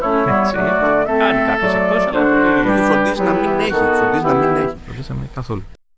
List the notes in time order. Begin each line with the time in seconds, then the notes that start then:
0.00 A3 C#4 E4 C#5
0.24 G3 B3
0.52 F#3 A3 F#4 D5
0.79 D3
1.05 A3 C4 A4 E5
1.57 F#3 A3 D5
2.10 D3 D4 F#4 C5
2.62 G3 G4 B4
3.15 F#3 B3 E4 G4
3.43 E3
3.69 D#3 B3 F#4 A4
4.20 E3 E4 G4